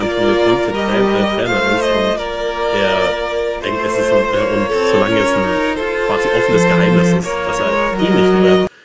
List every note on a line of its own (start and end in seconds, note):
0.00 0.72 A#3
0.00 0.73 F4
0.00 1.43 A#4
0.00 0.72 D5
0.72 1.44 G3
0.72 1.44 G4
0.72 1.45 D#5
1.44 2.17 A3
1.44 7.95 F4
1.44 2.17 C5
1.44 1.81 F5
1.81 2.17 D#5
2.17 3.60 A#3
2.17 3.60 A#4
2.17 3.61 D5
3.60 4.33 A3
3.60 4.68 C5
3.60 4.34 C5
4.34 4.72 A#3
4.34 5.75 C#5
4.68 5.07 C4
4.68 5.04 A4
5.07 5.43 C#4
5.07 5.75 A#4
5.43 5.79 D#4
5.75 6.51 F4
5.75 7.20 A4
5.75 7.20 C5
6.51 7.22 F3
7.22 7.59 A#3
7.22 8.67 A#4
7.22 7.95 C#5
7.61 7.92 G#3
7.92 8.64 F#3
7.92 8.67 F#4
7.98 8.67 D#5